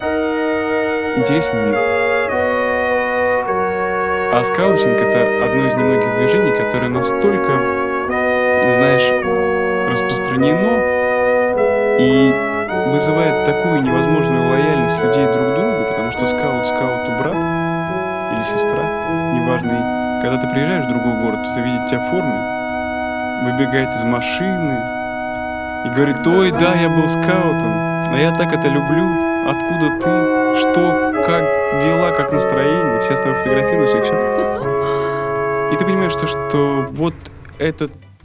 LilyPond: <<
  \new Staff \with { instrumentName = "trumpet" } { \time 4/4 \tempo 4 = 52 fis''4. f''8 dis''4 cis''4 | dis''4 b'4 cis''4 dis''4 | cis''4 dis''4 e''4 fis''4 | gis''4 fis''2 gis''4~ |
gis''4 fis''2.~ | fis''2. gis''4~ | gis''2 fis''4 e''4 | dis''2 cis''2 | }
  \new Staff \with { instrumentName = "horn" } { \time 4/4 dis''4 cis''4. b'8 ais'4~ | ais'4 gis'4 fis'2~ | fis'2 gis'4 a'4 | gis'4 cis''4 b'2~ |
b'1~ | b'1~ | b'2 c''4 cis''4~ | cis''4 c''4 gis'2 | }
  \new Staff \with { instrumentName = "trombone" } { \time 4/4 ais'4. gis'8 fis'2 | dis'2 cis'4 b4 | fis4 b4. cis'8 dis'4 | e'2 dis'4 e'4~ |
e'4 dis'2.~ | dis'2. e'4~ | e'2 fis'4 gis'4 | a'4 gis'8 fis'8 e'2 | }
  \new Staff \with { instrumentName = "tuba" } { \time 4/4 dis'4 ais4 b4 fis4 | g4 gis4 ais4 b4 | ais4 b4 gis4 fis4 | e4 a4 b4 e8 fis8 |
gis8 e8 b2.~ | b2. e4~ | e4 e'4 dis'4 cis'4 | fis4 gis4 cis2 | }
>>